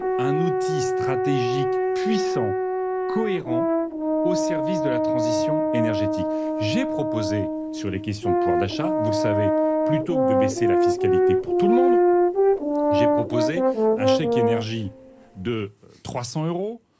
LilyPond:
\new Staff \with { instrumentName = "horn" } { \time 4/4 \tempo 4 = 131 fis'1~ | fis'2.~ fis'8 e'8~ | e'8 dis'2.~ dis'8~ | dis'1~ |
dis'2 f'4 dis'4~ | dis'2 c'4 f'4 | fis'4 f'2 g'8 d'8~ | d'4 dis'8 c'8 a8 c'8 ais4 | }